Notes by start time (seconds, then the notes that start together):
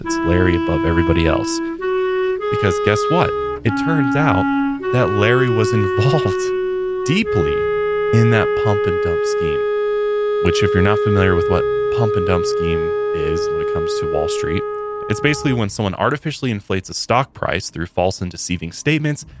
0.03 E4
1.78 F#4
2.38 G#4
3.65 C#4
4.79 F#4
7.21 G#4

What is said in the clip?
It's Larry above everybody else. Because guess what? It turns out that Larry was involved deeply in that pump and dump scheme. Which, if you're not familiar with what pump and dump scheme is when it comes to Wall Street, it's basically when someone artificially inflates a stock price through false and deceiving statements